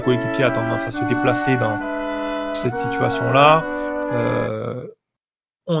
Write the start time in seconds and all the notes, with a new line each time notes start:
0.00 C#4 E4 A4 E5
0.45 G4
0.91 D4 F#4 F#5
1.78 G#3 B4 E5
2.68 A#3 C#4 F#4 F#5
3.11 E5
3.57 B3 D4 D5
4.07 G#4